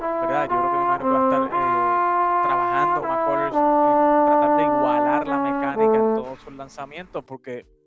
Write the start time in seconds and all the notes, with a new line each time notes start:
0.00 E4
0.49 F4
0.99 C4
1.51 F4
3.02 E4
3.52 D4
5.24 C#4
5.73 A3